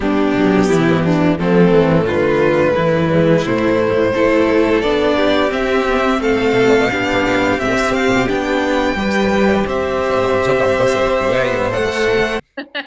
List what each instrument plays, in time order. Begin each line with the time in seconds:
0.00 cello G3, viola B3, violin D4 G4
0.37 cello F#3
0.68 cello E3, violin E4
1.04 violin D4
1.38 cello F3, viola A3, violin C4 A4
1.71 cello E3
2.05 cello D3, violin F4 B4
2.74 cello E3, violin E4
3.10 viola G#3
3.44 cello A2, viola A3, violin C5
4.15 cello A3, viola E4, violin A4
4.81 cello B3, viola D4, violin D5
5.16 violin G4
5.49 viola C4, cello C4, violin E5
5.89 viola B3
6.02 viola C4
6.19 cello A3, violin A4 F5
6.90 cello B3, viola D4, violin G4
7.58 cello C4, viola C4, violin E5
7.93 violin F5
8.27 cello B3, viola D4, violin G5
8.95 cello G3, viola G4, violin B4
9.66 cello C4, violin C5 E5
11.37 cello B3
11.70 cello A3, viola A4, violin F#5